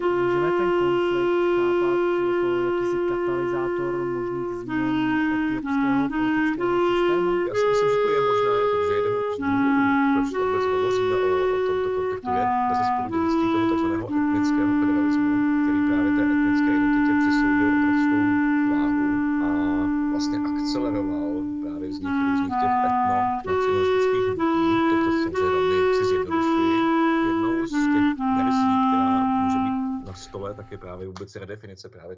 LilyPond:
\new Staff \with { instrumentName = "clarinet" } { \time 4/4 \tempo 4 = 64 f'1~ | f'4 dis'4 cis'8 dis'8 f'4 | gis'2 cis'4 fis'4~ | fis'4 b4 e'4 d'4~ |
d'1~ | d'2.~ d'8 cis'8 | b4 fis'4 e'4 fis'4 | e'4. d'8 c'2 | }